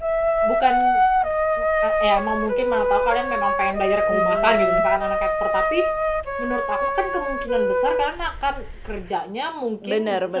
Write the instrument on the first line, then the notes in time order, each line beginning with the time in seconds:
flute
0.00 E5
0.60 F#5
1.23 D#5
2.16 C#5
2.48 B4
3.09 C#5
3.73 D#5
4.35 E5
4.98 D#5
6.25 C#5
7.47 B4